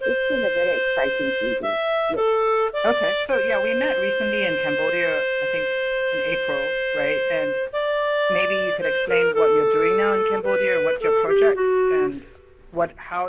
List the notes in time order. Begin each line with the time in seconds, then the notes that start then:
0.00 C5
1.62 E5
2.15 A4
2.73 D5
3.29 C5
7.72 D5
8.80 C5
9.08 A#4
9.34 A4
10.43 B4
11.00 A4
11.27 G4
11.54 F#4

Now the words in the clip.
it's been a very exciting three days. Yes. Okay. So yeah, we met recently in Cambodia, I think in April, right? And maybe you could explain what you're doing now in Cambodia and what's your projects and what how